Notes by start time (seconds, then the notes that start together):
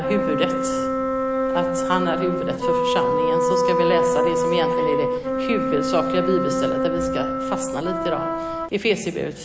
0.00 C4
2.59 B3
5.22 C4
7.82 E4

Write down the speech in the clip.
huvudet. Att han är huvudet för församlingen. Så ska vi läsa det som egentligen är det huvudsakliga bibelstället där vi ska fastna lite idag. Efesierbrevet